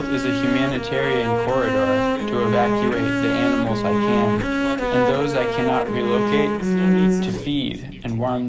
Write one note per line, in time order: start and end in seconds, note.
0.00 0.73 C#4
0.75 1.49 A#3
1.49 2.19 C4
2.19 2.92 G#3
2.93 3.66 C#4
3.67 4.40 G#3
4.42 4.78 C#4
4.78 5.14 B3
5.14 5.86 A#3
5.86 6.59 G#3
6.61 7.34 F#3